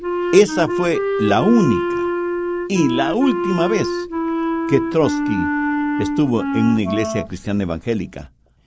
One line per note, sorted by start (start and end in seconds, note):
0.00 0.44 F4
0.44 0.66 D#4
0.66 0.88 F4
0.90 1.36 G4
1.36 2.70 F4
2.70 3.16 E4
3.17 4.08 F4
4.08 4.98 E4
4.98 6.33 D4
6.33 6.79 C#4
6.81 7.27 A3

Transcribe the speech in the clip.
esa fue la única y la última vez que Trotsky estuvo en una iglesia cristiana evangélica.